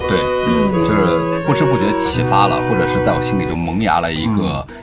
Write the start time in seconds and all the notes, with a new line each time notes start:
0.00 B3 F#4 B4 D#5
0.70 E3 G#4 C#5
1.43 F#3 F#4 A#4
1.77 E4
2.12 B2 D#4 F#4 B4